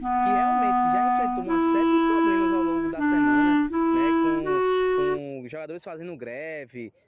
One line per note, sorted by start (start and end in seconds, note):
0.00 1.45 B3
1.45 2.93 E4
2.96 3.69 D4
3.69 4.42 E4
4.42 5.16 F#4